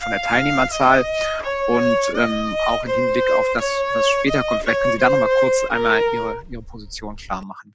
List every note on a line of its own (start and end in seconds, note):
0.00 0.71 F5
0.71 1.42 D#5
1.44 2.14 C#5
2.14 2.86 D#5
2.86 3.57 C5
3.59 4.27 C#5
4.27 4.62 D#5
4.65 4.99 C#5
4.99 5.69 C5
5.69 6.41 A#4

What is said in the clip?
von der Teilnehmerzahl und ähm, auch im Hinblick auf das, was später kommt. Vielleicht können Sie da noch mal kurz einmal Ihre, Ihre Position klar machen,